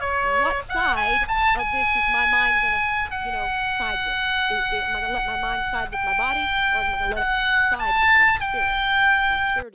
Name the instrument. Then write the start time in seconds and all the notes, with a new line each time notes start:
oboe
0.00 C#5
0.69 F#5
0.96 G#5
1.28 A5
1.58 G#5
3.10 F#5
5.92 G5
7.15 F#5
7.79 A5
8.40 G5